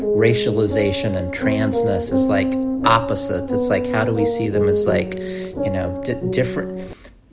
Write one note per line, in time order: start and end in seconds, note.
0.00 0.69 G#3
0.70 1.39 C#4
1.41 1.72 C4
1.72 2.07 A#3
2.10 2.79 C4
2.82 3.48 C#4
3.48 4.15 B3
4.15 4.50 A#3
4.53 4.85 G#3
4.85 5.54 F#3
5.56 6.21 C#4
6.21 6.90 F#3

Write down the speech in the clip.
racialization and transness as like opposites it's like how do we see them as like you know d- different